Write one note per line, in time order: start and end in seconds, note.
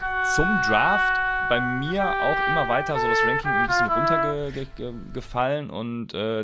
0.00 1.95 F#4
1.95 2.93 G4
2.93 3.42 A4
3.43 3.67 G4
3.67 3.87 F4
3.87 4.36 E4